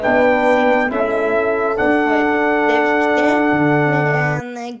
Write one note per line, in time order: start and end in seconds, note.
0.00 0.90 B3
0.00 0.89 D4
0.00 0.88 B4
0.00 0.91 G5
0.89 1.78 C#4
0.89 1.76 E4
0.89 4.40 A4
0.89 1.77 E5
1.76 4.40 D4
1.76 3.52 D4
1.76 4.40 F#5
3.52 4.40 D3